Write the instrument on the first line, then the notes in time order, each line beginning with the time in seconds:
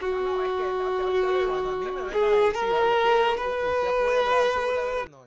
violin
0.00 F#4
2.13 G#4
2.54 A#4
3.37 B4